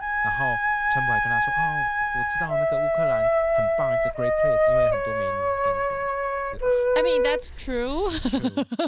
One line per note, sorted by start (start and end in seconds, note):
0.00 2.47 G#5
2.48 4.12 E5
4.14 4.91 D#5
4.91 6.56 C#5
6.60 7.42 B4